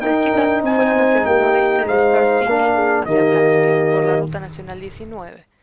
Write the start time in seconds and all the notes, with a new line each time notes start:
0.00 D#4 A#4 G5
0.32 D4
0.62 C4 C5 G#5
1.25 A#3 G4 G5
1.86 G#3 C5 F5
2.45 A#3 D4 A#4
2.74 G#4
3.05 D#3 A#3 G4 D#5